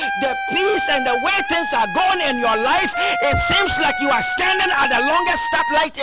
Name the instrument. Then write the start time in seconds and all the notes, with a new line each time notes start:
trumpet
0.00 G5
1.46 G#5
2.92 F5
3.66 F#5
4.41 G#5
5.12 A#5